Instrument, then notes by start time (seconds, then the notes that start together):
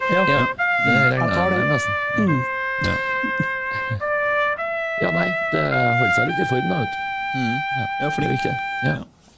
trumpet
0.00 C5
0.58 F5
1.16 D5
2.27 C5
3.99 D5
4.57 E5
5.71 F5
6.28 G5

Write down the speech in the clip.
Ja. ja. Det regner Jeg tar jeg den. med, nesten. Ja. Ja, nei, det holder seg litt i form, da, vet du. Ja, Ja, flink. det. Ja.